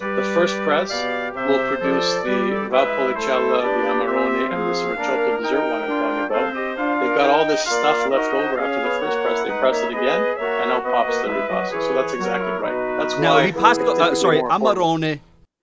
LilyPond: <<
  \new Staff \with { instrumentName = "trumpet" } { \time 4/4 \tempo 4 = 133 d''2 f''4 e''4 | d''2 e''4 c''4 | d''4 e''4 f''2 | g''2 f''8 dis''8 f''4 |
g''4 f''4 dis''4 f''4 | fis''4. e''8 dis''4 e''4 | dis''4 e''8 dis''8 cis''2 | b'2 gis'2 | }
  \new Staff \with { instrumentName = "clarinet" } { \time 4/4 b'2 d''4 c''4~ | c''4 b'8 a'8 b'4 a'4 | g'2 gis'4 ais'4~ | ais'2 c''4. ais'8~ |
ais'8 dis''8 d''4 ais'8 c''8 cis''4~ | cis''4 b'8 cis''8 b'4 cis''4 | b'2. ais'4 | fis'2 e'2 | }
  \new Staff \with { instrumentName = "trombone" } { \time 4/4 g'1 | a'4 g'4 e'2 | d'4 c'2 d'4 | dis'4 f'4 a'8 g'8 f'4 |
dis'4 f'4 fis'4 gis'4 | fis'8 e'8 dis'4 gis'4 fis'4~ | fis'4 e'8 fis'8 gis'4 fis'8 e'8 | dis'2 b2 | }
  \new Staff \with { instrumentName = "bassoon" } { \time 4/4 g2 b,4 c4 | f4 g4 gis4 a4 | b4 c'4 f4 ais4 | dis'4 d'4 c'4 d'4 |
dis'4 ais4 dis'4 cis'8 b8 | ais4 gis8 ais8 b4 ais4 | b8 ais8 gis8 fis8 e4 fis4 | b,2 e2 | }
>>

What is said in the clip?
the first press will produce the Valpolicella, the Amarone, and this Recioto dessert wine I'm telling you about. They've got all this stuff left over after the first press. They press it again, and out pops the ripasso. So that's exactly right. That's Now, why ripasso, uh, sorry. Amarone.